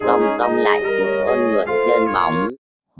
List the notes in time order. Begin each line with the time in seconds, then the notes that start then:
0.00 G#3 C4 D#4 G#4
0.19 C#4
0.40 D#4 G#4 D#5
0.80 G3 A#4
0.86 A#4
1.03 C#5
1.26 G#3 G#4
1.66 A3 F4 C5 F5
2.06 A#3 A#4 C#5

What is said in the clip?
cong cong lại cũng ôn nhuận trơn bóng.